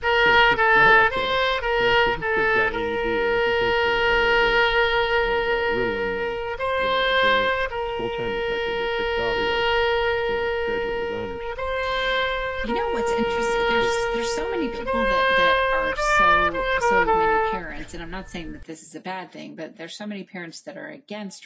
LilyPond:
\new Staff \with { instrumentName = "oboe" } { \time 4/4 \tempo 4 = 109 ais'4 a'4 c''4 ais'4 | a'4 ais'2.~ | ais'1 | c''2 ais'2~ |
ais'1~ | ais'4 c''2 ais'4~ | ais'2. c''4~ | c''4 d''4 c''8 ais'8 a'4 | }